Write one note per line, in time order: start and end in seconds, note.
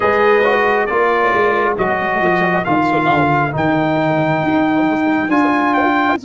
0.00 0.89 G#3
0.00 0.42 G#4
0.00 0.88 B4
0.00 0.85 D#5
0.44 0.88 F#4
0.85 1.32 A#3
0.85 1.76 F4
0.85 6.16 A#4
0.85 1.74 D5
1.32 1.76 G#3
1.77 2.20 F#3
1.77 2.65 F#4
1.77 2.64 D#5
2.20 2.64 F3
2.64 3.10 D#3
2.64 3.51 F4
2.64 3.52 F5
3.10 3.54 D3
3.51 4.43 D#3
3.51 5.28 D#4
3.51 5.30 G5
4.43 5.28 D#4
5.28 6.16 D4
5.28 6.16 F4
5.28 5.74 G#5
5.74 6.16 G5